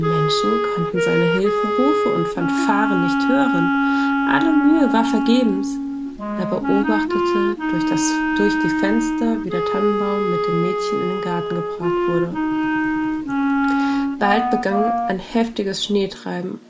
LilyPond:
\new Staff \with { instrumentName = "clarinet" } { \time 4/4 \tempo 4 = 127 gis'2 ais'4 gis'4~ | gis'4 cis'2.~ | cis'1~ | cis'4 gis4 cis'8 dis'8 f'4 |
dis'1 | gis'1~ | gis'4 f'4 dis'2 | cis'2 b4 ais4 | }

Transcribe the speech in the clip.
Menschen konnten seine Hilferufe und Fanfaren nicht hören. Alle Mühe war vergebens. Er beobachtete durch, das, durch die Fenster, wie der Tannenbaum mit dem Mädchen in den Garten gebracht wurde. Bald begann ein heftiges Schneetreiben,